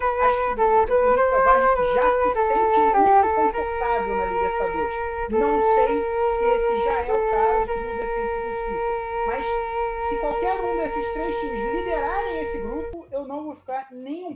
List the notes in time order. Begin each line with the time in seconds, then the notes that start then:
0.00 B4
0.57 A4
0.88 B4
1.16 C5
1.75 B4
2.34 A4
2.93 G4
3.22 A4
3.52 A#4
5.31 A4
5.86 A#4
7.07 A4
7.66 A#4